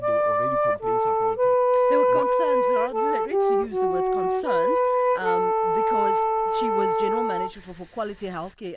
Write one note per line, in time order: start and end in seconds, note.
0.00 0.77 D5
0.79 1.36 A4
1.36 2.90 B4
2.90 3.27 A4
3.27 3.65 G4
3.68 4.42 F#4
4.42 5.19 B4
5.21 7.51 A4